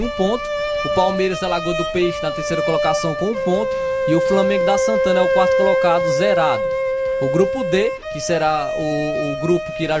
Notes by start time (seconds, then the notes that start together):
0.01 D5
1.30 D#5
2.00 D5
3.33 C5
8.02 D#5